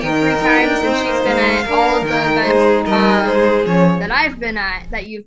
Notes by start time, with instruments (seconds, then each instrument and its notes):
0.00 cello D#3, saxophone D#4, violin A#4 G5
0.41 cello D#4
0.62 cello D4
0.83 cello C4, violin C5
1.04 cello A#3
1.25 cello G#3, violin F5
1.63 cello A#3, saxophone D4, violin A#4
2.01 cello D#3, saxophone D#4, violin G5
2.41 cello G#3, violin G#4 C5
2.85 cello G3, violin A#4 D#5
3.22 cello G#3, violin G#4 C5
3.63 cello F3, saxophone C#4, violin C#5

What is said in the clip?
you three times, and she's been at all of the events um, that I've been at that you've